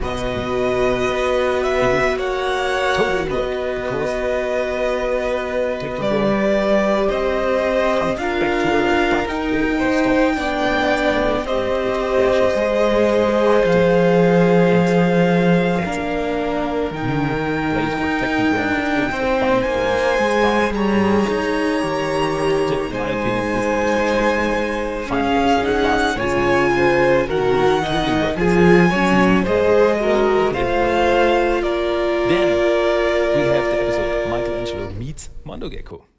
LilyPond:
<<
  \new Staff \with { instrumentName = "violin" } { \time 4/4 \tempo 4 = 55 dis''4. e''8 fis''4 dis''4~ | dis''4. d''4 dis''4 f''8~ | f''8 g''2 dis''4.~ | dis''8 f''2. g''8~ |
g''2 gis''4 ais''4~ | ais''4 gis''2 f''8 fis''8 | gis''4 fis''4 gis''4 dis''4 | f''4 d''2. | }
  \new Staff \with { instrumentName = "violin" } { \time 4/4 b'2 cis''4 b'4~ | b'2~ b'8 c''4 ais'8~ | ais'4 c''8 d''4 c''4.~ | c''2~ c''8 ais'4.~ |
ais'4. c''4. cis''4~ | cis''4 c''2 gis'4 | cis''8 c''8 ais'8 dis''8 gis'8 cis''8 c''8 ais'8 | c''4 ais'2. | }
  \new Staff \with { instrumentName = "viola" } { \time 4/4 fis'1~ | fis'4. g'2 f'8~ | f'8 dis'4 d'4 g'4 gis'8~ | gis'2~ gis'8 d'4 dis'8~ |
dis'2~ dis'8 gis'4. | g'4 dis'2 cis'8 dis'8 | f'4 fis'8 dis'8 f'8 cis'8 gis'8 fis'8 | f'1 | }
  \new Staff \with { instrumentName = "cello" } { \time 4/4 b,4 b4 ais4 b4~ | b4. g4 c'4 d'8~ | d'8 dis'4 b4 c'4 gis8~ | gis8 f2 ais4 dis8~ |
dis8 dis'8 d'8 c'8 ais8 gis8 g8 dis'8 | dis4 gis2 cis'4 | cis4 dis4 f8 fis8 gis4 | a4 ais2. | }
>>